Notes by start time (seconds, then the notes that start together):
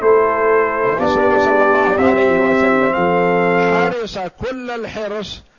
0.00 A3 E4 A4 C5
0.97 B3 D4 G4 D5
1.97 C4 E5
2.93 F3 A4 F5